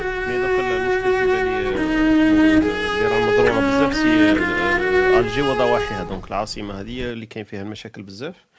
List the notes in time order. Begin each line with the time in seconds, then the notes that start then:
0.00 F#4
1.77 D#4
2.61 G#4
3.49 C#4
3.92 D#4
4.38 F4
4.79 F#4
5.21 G#4